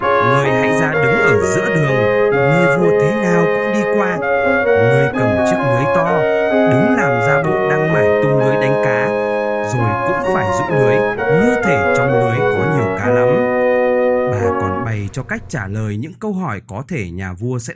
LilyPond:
<<
  \new Staff \with { instrumentName = "trumpet" } { \time 4/4 \tempo 4 = 129 cis''4 dis''4 f''4 dis''4~ | dis''4 f''4 dis''2~ | dis''4 f''4 fis''4 gis''4~ | gis''4 fis''2 f''4 |
dis''2 gis''2~ | gis''2 ais''4 gis''4 | fis''4 f''4 fis''4. e''8 | dis''2. cis''4 | }
  \new Staff \with { instrumentName = "horn" } { \time 4/4 gis'2 cis''2 | c''4 cis''4 c''2~ | c''4 cis''2 dis''4 | cis''4 dis''2 cis''4 |
ais'4 c''2.~ | c''4 cis''2 c''4 | cis''8 dis''8 cis''4. b'8 ais'4 | fis'1 | }
  \new Staff \with { instrumentName = "trombone" } { \time 4/4 f'4 dis'4 ais'2 | gis'1~ | gis'2 ais'4 gis'8 fis'8 | f'4 ais'4 gis'2 |
fis'4 dis'2.~ | dis'4 f'4 fis'8 f'8 dis'4 | ais'4 gis'4 fis'4 cis'4 | b2. cis'4 | }
  \new Staff \with { instrumentName = "tuba" } { \time 4/4 cis'4 c'4 ais8 gis8 fis4 | gis4 cis4 gis2~ | gis4 cis'8 c'8 ais4 c'4 | cis'2 c'4 cis'4 |
fis4 gis2.~ | gis4 cis'4 fis4 gis4 | ais8 b8 cis'8 b8 ais8 gis8 fis4 | b2. ais4 | }
>>